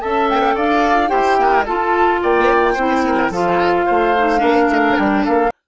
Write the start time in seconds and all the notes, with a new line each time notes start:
0.00 C#4 A4 E5 A5
0.29 G5
0.55 D4 D5 F5
1.08 E4 G4 C5 G5
1.41 A#4
1.65 F4 A4 A5
2.22 A#3 D5 G5
2.73 C4 E4 C5
3.06 A#4
3.30 F3 F4 A4 F5
3.85 A3 C5
4.17 D#4
4.37 A#3 D4 A#4
4.68 A3
4.97 G3 G5
5.24 A#3 A4 F5